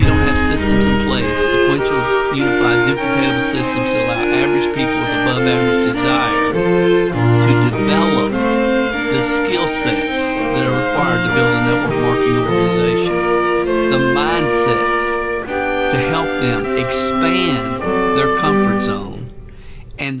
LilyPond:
<<
  \new Staff \with { instrumentName = "oboe" } { \time 4/4 \tempo 4 = 101 gis'4 ais'4 c''4 ais'4 | f''4 g''4 gis''2 | g''4 f''4 d''4 c''4 | ais'4 dis''4 f''2 |
g''2 f''2 | dis''2 d''4 c''4 | d''2 g''4 f''4 | e''2 d''2 | }
  \new Staff \with { instrumentName = "violin" } { \time 4/4 dis'2 gis'4 g'4 | ais'2 c''4 ais'4~ | ais'4 a'4 ais'4 a'4 | f'4 ais'4 c''4 ais'4~ |
ais'4 c''2 ais'4 | g'4 a'4 ais'4 c''4 | ais'2 g'2~ | g'2 a'4 g'4 | }
  \new Staff \with { instrumentName = "viola" } { \time 4/4 c'4 dis'4. f'8 g'4 | f'4 dis'2 f'4 | dis'8 d'8 c'4 d'8 dis'8 f'4 | d'4 dis'4 c'4 d'4 |
dis'2. d'4 | dis'4 f'2.~ | f'2 d'2 | c'2. b4 | }
  \new Staff \with { instrumentName = "double bass" } { \time 4/4 gis4 g4 gis4 dis'4 | d'4 cis'4 c'4 d'4 | dis'4 f'4 ais4 f4 | ais,4 g4 a4 ais4 |
dis'8 d'8 c'8 ais8 gis8 f8 ais4 | dis4 f4 ais4 a4 | ais2 b2 | c'2 fis4 g4 | }
>>